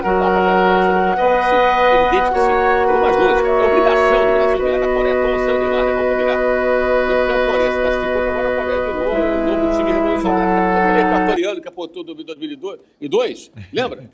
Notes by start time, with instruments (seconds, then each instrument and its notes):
0.00 bassoon F#3, clarinet F#4, oboe A#4, flute F#5
1.15 bassoon B3, clarinet B4, oboe D#5
2.30 bassoon A#3, clarinet F#4, oboe C#5
2.87 oboe B4
3.43 oboe C#5, flute E5
4.58 bassoon B3, oboe B4, flute D#5
9.07 bassoon G#3, clarinet E4, flute E5
10.22 bassoon F#3, oboe A4, flute F#5
10.78 clarinet D#4